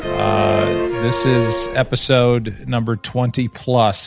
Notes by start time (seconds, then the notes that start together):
0.00 A3 F4 C5 D#5
0.89 A#3 A#4 C#5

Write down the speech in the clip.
Uh, this is episode number 20 plus.